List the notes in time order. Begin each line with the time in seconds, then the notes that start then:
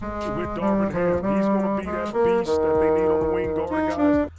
0.01 G#3
0.60 G3
0.92 F3
1.21 G3
1.85 G#3
2.13 A#3
2.44 D#3
3.70 D#4
3.96 D4